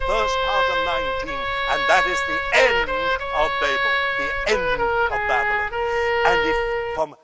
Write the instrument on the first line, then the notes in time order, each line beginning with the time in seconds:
oboe
0.00 C5
1.26 C#5
2.54 A#4
2.87 C5
3.19 C#5
4.50 B4
4.78 A#4
5.10 G#4
5.71 A#4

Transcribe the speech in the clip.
first part of 19, and that is the end of Babel, the end of Babylon. And if from